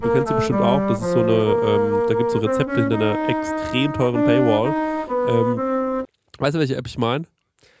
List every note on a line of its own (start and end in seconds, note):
0.01 0.25 A#3
0.25 0.49 A3
0.50 0.98 G3
1.00 1.44 F3
1.44 2.41 A#3
2.44 2.66 C4
2.66 2.90 C#4
2.90 4.11 D#4
4.12 4.60 D4
4.63 5.07 D#4
5.07 5.55 B3
5.55 6.04 C4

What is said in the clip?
du kennst sie bestimmt auch. Das ist so eine, ähm, da gibt es so Rezepte hinter einer extrem teuren Paywall. Ähm, weißt du, welche App ich meine?